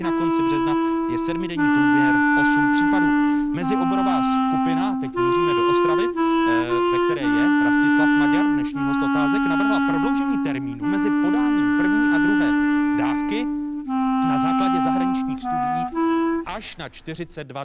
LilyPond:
\new Staff \with { instrumentName = "clarinet" } { \time 4/4 \tempo 4 = 117 e'2. d'4~ | d'2. c'4~ | c'2 f'2 | e'4 f'4 d'2~ |
d'4 cis'2.~ | cis'4 d'2.~ | d'2. c'4~ | c'2 b4 e'4 | }